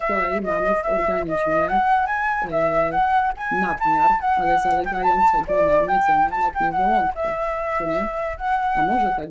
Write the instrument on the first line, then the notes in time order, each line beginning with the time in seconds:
flute
0.00 E5
0.43 D#5
0.83 E5
1.28 D#5
1.68 F#5
2.06 G#5
2.51 E5
2.91 F#5
3.37 G#5
3.79 A5
4.20 F#5
4.85 G5
4.93 F#5
5.03 A5
5.47 D5
5.87 G5
6.31 A5
6.54 G5
6.71 F#5
7.15 E5
8.37 F#5